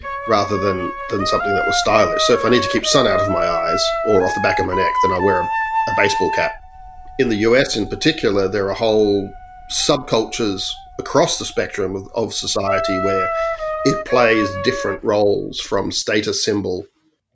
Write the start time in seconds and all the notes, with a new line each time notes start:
0.02 C#5
1.19 D#5
1.39 F5
1.87 D#5
2.32 C#5
2.83 D#5
3.27 E5
4.19 G#5
4.70 B5
5.18 A5
6.56 F#5
12.63 E5
13.57 D#5
14.07 C#5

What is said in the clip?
rather than than something that was stylish. So if I need to keep sun out of my eyes or off the back of my neck, then I wear a, a baseball cap. In the US, in particular, there are whole subcultures across the spectrum of, of society where it plays different roles from status symbol